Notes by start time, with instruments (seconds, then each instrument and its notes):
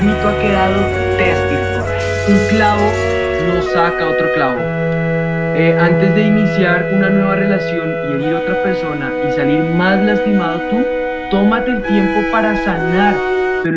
0.00 double bass B3, viola F#4, clarinet D#5, trumpet F#5
0.92 double bass A#3, clarinet C#5
1.82 double bass G#3, viola G#4, clarinet B4, trumpet E5
2.72 double bass A#3, viola F#4, clarinet C#5
3.65 double bass B3, clarinet B4, trumpet D#5
4.56 double bass E3, viola G#4, trumpet E5
8.19 double bass B3, viola D#4, trumpet F#5
11.82 double bass E4, viola E4, trumpet G#5
12.74 double bass D#4, viola F#4, trumpet F#5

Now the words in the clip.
mito ha quedado desvirtuado. Un clavo no saca otro clavo. Eh, antes de iniciar una nueva relación y herir a otra persona y salir más lastimado tú, tómate el tiempo para sanar, pero